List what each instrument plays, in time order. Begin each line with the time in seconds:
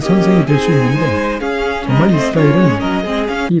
0.00 viola A#3, cello C#4, violin G4 D#5
0.47 cello C4, viola D#4, violin G#4 G#5
0.93 cello G#3, violin C5
1.39 viola C#4, cello C#4, violin G#4 F5
1.86 cello G3, violin A#4 D#5
2.09 cello A3, viola C4, violin C5
2.34 cello A#3, viola C#4, violin F4 C#5
2.57 cello G#3, violin F#4
2.67 violin G#4
2.80 cello F#3, violin A#4 D#5
3.02 cello G#3, viola C4, violin G#4
3.27 viola C#4, cello C#4, violin F5